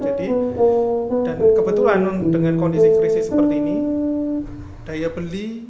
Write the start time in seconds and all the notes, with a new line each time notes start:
0.00 C#4
0.27 B3
0.57 A#3
1.09 B3
1.39 A3
1.65 G#3
1.91 F#3
2.21 E3
2.75 A3
3.30 D4